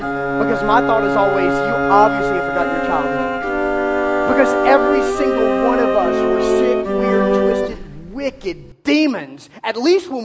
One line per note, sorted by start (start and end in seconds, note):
0.00 2.56 C#3
0.00 3.41 C#4
0.00 3.41 G#4
0.00 5.14 F5
2.56 3.42 C4
3.41 5.14 B3
3.41 5.13 D4
3.41 5.99 G4
5.14 5.99 C4
5.14 6.84 C4
5.14 6.84 D#5
5.99 6.86 A3
5.99 6.84 F#4
6.84 7.70 G3
6.84 7.72 B3
6.84 7.70 G4
6.84 7.70 D5